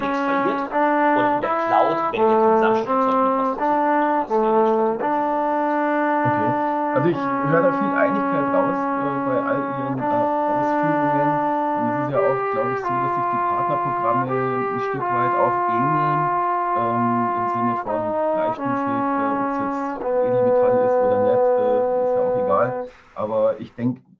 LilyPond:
\new Staff \with { instrumentName = "trombone" } { \time 4/4 \tempo 4 = 84 cis'4 d'4 e'4 a4 | c'4 d'4 a4 d'4~ | d'2 cis'2~ | cis'2 d'2~ |
d'4 g'4 f'2 | g'4 f'2.~ | f'4 dis'4 cis'2 | b1 | }